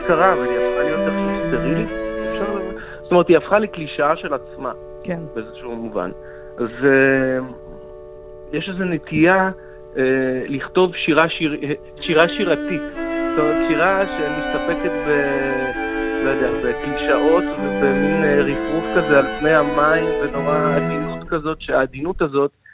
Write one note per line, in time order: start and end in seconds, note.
0.00 0.92 B3
0.00 0.94 F#4
0.00 1.87 B4
0.00 1.85 D5
0.94 1.40 G3
0.94 2.78 E4
1.42 1.88 E3
1.87 2.78 A3
1.87 14.77 A4
1.87 2.79 C#5
2.78 12.02 D3
2.78 12.94 F#4
2.78 12.95 D5
12.03 12.92 D4
12.92 13.84 C#4
12.92 13.87 E4
12.92 13.86 E5
13.86 14.81 C4
13.86 15.72 D4
13.86 14.78 F#5
14.77 15.73 B3
14.77 15.70 B4
14.77 16.62 G5
15.72 16.63 C#4
15.72 16.64 E4
15.72 17.56 A4
16.63 17.55 D4
16.63 17.98 D4
16.63 17.57 F#5
17.56 18.49 G3
17.56 18.48 B4
17.56 18.48 G5
17.98 19.37 E4
18.48 19.42 A3
18.48 19.40 C5
18.48 20.31 F#5
19.42 20.33 B3
19.42 20.32 D#4
19.42 19.86 B4
19.86 20.31 A4
20.31 21.25 E3
20.31 21.24 B3
20.31 21.24 G#4
20.31 21.23 E5